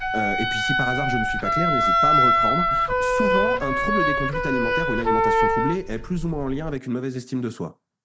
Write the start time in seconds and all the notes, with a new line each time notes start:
0.00 F#5
1.43 E5
2.88 B4
3.59 C#5
4.32 B4
5.04 A4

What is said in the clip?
Euh, et puis, si par hasard je ne suis pas clair, n'hésite pas à me reprendre. Souvent, un trouble des conduites alimentaires ou une alimentation troublée est plus ou moins en lien avec une mauvaise estime de soi.